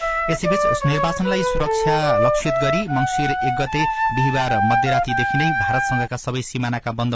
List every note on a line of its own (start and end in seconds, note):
0.00 0.39 E5
0.43 0.80 D5
0.80 1.20 C#5
1.23 1.63 B4
1.64 2.01 A4
2.01 2.42 D5
2.44 2.84 E5
2.87 3.64 F#5
3.64 4.46 A5
4.47 4.85 G5
4.85 5.05 F5
5.07 6.08 G5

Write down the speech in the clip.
यसैबीच निर्वाचनलाई सुरक्षा लक्षित गरी मंगिर एक गते बिहिबार मध्यरातीदेखि नै भारतसँगका सबै सिमानाका बन्द